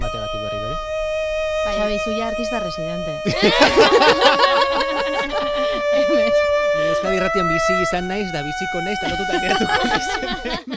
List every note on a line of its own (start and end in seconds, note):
0.01 3.52 D#5
3.52 5.29 C#5
5.29 7.05 D5
7.05 7.93 E5
7.97 10.58 F#5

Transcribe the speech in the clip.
emategatik berriro ere. Bai, Xabi, zuia artista residente. Hemen. Ni Euskadi irratian bizi izan naiz, da biziko naiz, da lotuta geratuko naiz.